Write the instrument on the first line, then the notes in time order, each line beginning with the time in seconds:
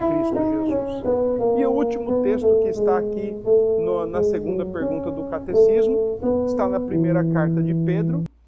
tuba
0.00 E4
0.35 D#4
0.69 C#4
1.05 B3
1.39 A#3
2.08 B3
2.41 A3
2.75 G#3
3.45 A3
4.13 G#3
4.46 F#3
4.80 C#4
5.52 A3
6.22 B3
6.90 E3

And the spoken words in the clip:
Cristo Jesus. E o último texto que está aqui no, na segunda pergunta do catecismo está na primeira carta de Pedro,